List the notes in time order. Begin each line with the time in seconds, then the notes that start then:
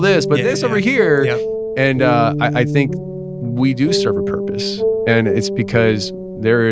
0.00 G3
0.95 A3
1.96 D3
2.87 F#3
3.85 G3
4.77 A3
5.23 G3
5.73 F#3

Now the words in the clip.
this but Yeah, this over here. Yep. and uh, I, I think we do serve a purpose. And it's because there